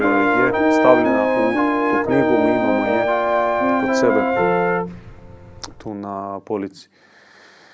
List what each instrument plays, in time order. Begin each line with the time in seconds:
0.00 tuba D4, trombone F4, horn A#4, trumpet F5
0.50 trombone D#4, tuba D#4, trumpet G5
1.03 tuba C4, horn C5, trumpet G#5
1.52 tuba D4, trombone F4, horn A#4
2.05 trombone D#4, tuba D#4, trumpet G5
2.34 tuba D4
2.59 tuba C4, horn C5
2.83 tuba A#3, horn D5
3.07 trombone F4
3.59 tuba C4
3.85 trombone E4, horn C5
4.08 trumpet F5
4.35 tuba F3, trombone A4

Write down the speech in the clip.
je stavljena u tu knjigu, mi imamo je kod sebe tu na polici.